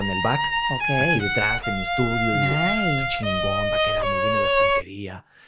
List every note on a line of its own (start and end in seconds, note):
0.00 0.80 A#5
0.80 1.19 G#5
1.19 1.59 F#5
1.62 3.22 F5
3.22 4.01 D#5
4.01 4.81 C#5